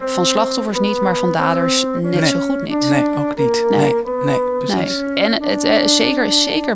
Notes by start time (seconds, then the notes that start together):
0.00 C4
0.72 B3
1.37 C4
2.02 C#4
2.68 D4
3.36 A#3
4.04 B3
4.74 C#4
5.39 D4